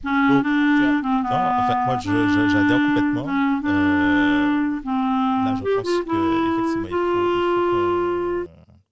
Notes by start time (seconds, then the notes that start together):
0.03 C#4
0.42 D4
1.02 C4
1.22 B3
2.04 D4
3.23 C#4
3.61 D4
4.83 C4
5.62 G4
5.83 F4
6.05 E4
6.89 F4